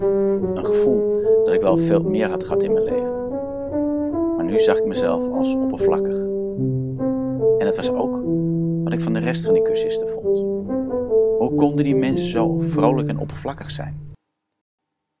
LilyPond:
\new Staff \with { instrumentName = "tuba" } { \time 4/4 \tempo 4 = 146 g4 fis8 gis4. a4 | e4 fis4 g8 a8 b4 | cis'4 d'4 e'4 a4 | b4 c'4 g2 |
c4 c'4 a4 b4 | e2. a4~ | a4 g4 c'8 b8 a4 | d4 g8 f8 e4 d4 | }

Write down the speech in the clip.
Een gevoel dat ik wel veel meer had gehad in mijn leven. Maar nu zag ik mezelf als oppervlakkig. En het was ook wat ik van de rest van die cursisten vond. Hoe konden die mensen zo vrolijk en oppervlakkig zijn?